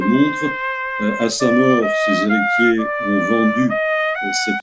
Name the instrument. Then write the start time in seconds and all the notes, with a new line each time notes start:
trumpet
0.00 C5
1.39 D5
1.81 D#5
2.28 F5
2.77 D5
3.68 D#5
4.15 F#5